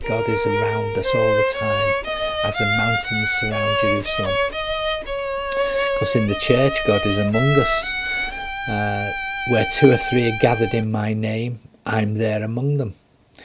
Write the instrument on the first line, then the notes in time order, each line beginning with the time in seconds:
violin
0.02 A#4
1.03 C5
1.53 C#5
2.04 D#5
2.54 F5
3.04 F#5
3.51 C#5
4.05 D#5
4.25 C#5
4.51 D#5
5.06 C#5
6.28 D#5
7.33 E5
7.82 F#5
8.30 G5